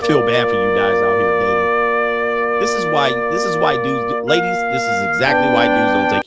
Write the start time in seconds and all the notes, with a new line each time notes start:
0.00 A#3 F4 D5
4.26 F5
5.24 B3 D4 G5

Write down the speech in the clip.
feel bad for you guys out here dating. This is why. This is why dudes, ladies. This is exactly why dudes don't take